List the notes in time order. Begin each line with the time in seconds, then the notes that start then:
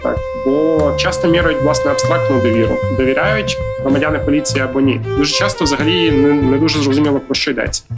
0.00 C5
5.03 G4
5.30 C5
5.54 A#4
5.80 A4